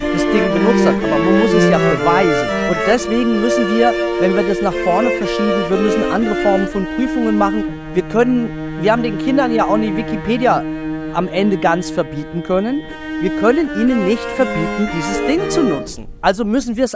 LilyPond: <<
  \new Staff \with { instrumentName = "violin" } { \time 4/4 \tempo 4 = 121 d''2 cis''4 d''8 e''8 | f''4 e''4 d''2~ | d''4. c''4 d''4 dis''8~ | dis''8 f''4 g''2~ g''8~ |
g''1~ | g''1~ | g''1~ | g''4 f''2 dis''4 | }
  \new Staff \with { instrumentName = "violin" } { \time 4/4 f'4 ais'4 a'4. cis''8 | d''4. cis''8 d''2 | ais'4. c''4 ais'4 a'8~ | a'8 ais'2.~ ais'8~ |
ais'1~ | ais'1~ | ais'1 | c''2 ais'8 gis'8 g'4 | }
  \new Staff \with { instrumentName = "viola" } { \time 4/4 d'4 e'8 f'8 e'4 f'8 g'8 | a'4 ais'8 a'16 g'16 f'2~ | f'2.~ f'8 dis'8~ | dis'8 f'4 dis'2~ dis'8~ |
dis'1~ | dis'1~ | dis'1~ | dis'2 d'4 ais4 | }
  \new Staff \with { instrumentName = "cello" } { \time 4/4 ais8 a8 g4 a8 g8 f8 e8 | d8 d'8 g8 a8 ais2~ | ais4. a4 ais4 c'8~ | c'8 d'4 dis'2 dis8~ |
dis1~ | dis1~ | dis2 dis'4. d'8 | c'8 ais8 gis4 ais4 dis4 | }
>>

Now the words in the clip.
das Ding benutzt hat. Aber man muss es ja beweisen. Und deswegen müssen wir, wenn wir das nach vorne verschieben, wir müssen andere Formen von Prüfungen machen. Wir können, wir haben den Kindern ja auch nicht Wikipedia am Ende ganz verbieten können wir können ihnen nicht verbieten, dieses Ding zu nutzen. Also müssen wir es